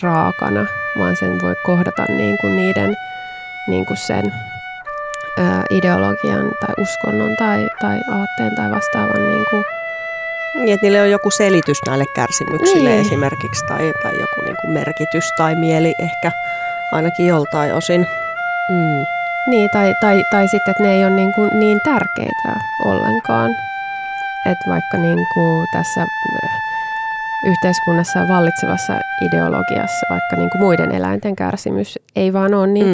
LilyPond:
\new Staff \with { instrumentName = "trumpet" } { \time 4/4 \tempo 4 = 62 d''2 e''4 fis''4~ | fis''4 d''2 e''4 | fis''4 d''4 e''4. d''8 | cis''2 d''4 e''4 |
f''2 e''4 f''4~ | f''2. a''4 | g''2 a''2~ | a''4 g''4. f''4. | }